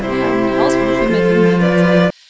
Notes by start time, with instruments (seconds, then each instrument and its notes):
0.00 cello C3 E4, violin G4 C5
1.08 cello F3 F4, violin A4
1.59 violin B4 D5